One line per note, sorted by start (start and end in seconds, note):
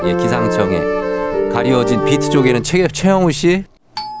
0.00 0.65 F3
0.00 0.35 F4
0.00 1.64 A4
0.00 0.67 C5
0.35 0.67 D#4
0.65 1.30 F#3
0.65 2.62 D4
0.65 1.01 D5
1.01 1.32 C5
1.32 1.95 G3
1.32 1.97 A#4
1.68 2.28 G4
1.95 2.61 D3
1.95 2.66 A4
2.28 2.61 F#4